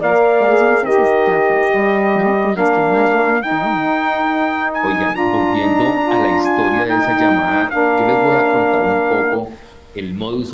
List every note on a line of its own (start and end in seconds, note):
0.00 0.83 A#3
0.00 0.45 A#4
0.00 0.86 D5
0.00 0.84 F5
0.45 0.84 G#4
0.83 1.69 D#3
0.83 2.54 G4
0.83 9.43 A#4
0.83 2.56 D#5
1.73 2.56 G3
2.54 3.41 A#3
2.54 3.39 D4
2.54 3.42 F5
3.42 5.13 D#4
3.42 5.14 D#4
3.42 4.71 G5
4.73 5.15 G#5
5.13 6.86 D4
5.13 5.56 F4
5.13 6.43 A#5
5.56 5.99 D#4
6.02 6.86 F4
6.44 6.86 G#5
6.86 7.70 D#4
6.86 7.71 D#4
6.86 7.70 G5
7.70 9.45 A#3
7.70 9.41 D4
7.70 9.41 F5